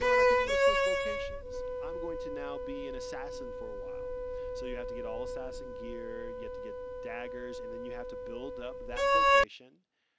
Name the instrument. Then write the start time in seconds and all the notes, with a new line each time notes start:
violin
0.01 B4
0.47 C#5
1.42 B4
8.97 C#5